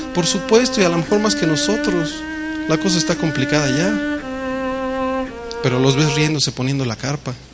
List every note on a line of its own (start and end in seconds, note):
0.00 1.05 C4
1.07 2.09 D4
2.09 3.14 D#4
3.15 4.20 D4
4.21 5.26 C4
5.27 6.31 A#3